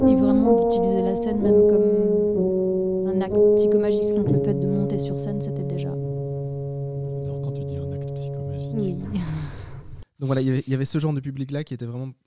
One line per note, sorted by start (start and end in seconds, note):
0.00 0.44 C4
0.44 1.39 A#3
1.43 2.35 G#3
2.35 3.30 F#3
3.30 4.25 G#3
4.26 9.02 C#3